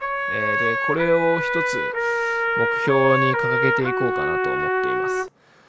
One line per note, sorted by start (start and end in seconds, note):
0.00 0.95 C#5
0.98 1.93 B4
1.94 2.88 A#4
2.88 3.33 C#5
3.33 3.81 A#4
3.84 5.27 F#4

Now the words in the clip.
えーでこれを一つ目標に掲げていこうかなと思っています。